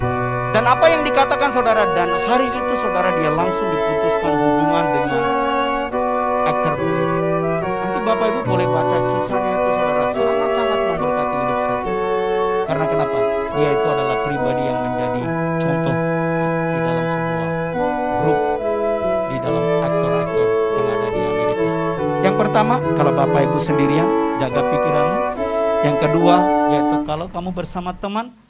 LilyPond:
<<
  \new Staff \with { instrumentName = "flute" } { \time 4/4 \tempo 4 = 71 d''2 cis''4 d''4 | e''4 fis''2 d''4 | cis''8 d''16 e''16 cis''4 b'4 d''4 | e''4 d''4 cis''4 e''4 |
fis''2 gis''2~ | gis''4 fis''4 e''4 d''4 | cis''4 d''8 cis''8 b'2 | a'4 d''4 e''4 fis''4 | }
  \new Staff \with { instrumentName = "violin" } { \time 4/4 b'2 cis''4 b'4 | a'4. b'8 cis''4 b'4~ | b'4 ais'4 fis'4 b'4 | cis''4 b'4 a'4 gis'4 |
cis''4 b'2.~ | b'2. a'8 gis'8 | a'2. gis'4 | e'4 b'4 a'2 | }
  \new Staff \with { instrumentName = "trombone" } { \time 4/4 fis'1 | e'4 d'4 cis'4 fis'4 | g'4 fis'8 e'8 d'4 fis'4 | g'4 fis'2 e'4~ |
e'4 dis'4 e'2~ | e'4 d'4 e'2~ | e'4 d'8 e'8 fis'4 e'8 d'8 | cis'4 fis'4 e'4 d'4 | }
  \new Staff \with { instrumentName = "tuba" } { \time 4/4 b,4 b4 ais4 b4 | cis'4 d'4 ais4 b4 | e4 fis4 b,4 b4 | ais4 b4 fis4 cis'4 |
a4 b4 e2~ | e4 b8 a8 gis8 fis8 e4 | a8 gis8 fis8 e8 d4 e4 | a4 b4 cis'4 d'4 | }
>>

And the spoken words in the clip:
Dan apa yang dikatakan saudara, dan hari itu saudara dia langsung diputuskan hubungan dengan aktor Bollywood. Nanti Bapak Ibu boleh baca kisahnya itu saudara sangat-sangat memberkati hidup saya. Karena kenapa? Dia itu adalah pribadi yang menjadi contoh di dalam sebuah grup di dalam aktor-aktor yang ada di Amerika. Yang pertama, kalau Bapak Ibu sendirian, jaga pikiranmu. Yang kedua, yaitu kalau kamu bersama teman,